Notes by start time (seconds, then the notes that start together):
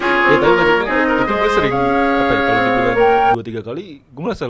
0.00 C#4 F4 G#4 C#5
0.23 C4
0.42 A#3 A#4
0.84 C4 D#4 G#4 D#5
1.07 A#4
1.26 G#3 G#4 C5
1.69 C#4 C#5 F5
2.54 C4
2.93 A#3 A#4 G5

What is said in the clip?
ya tapi maksudnya itu gue sering apa ya kalau dibilang dua tiga kali gue merasa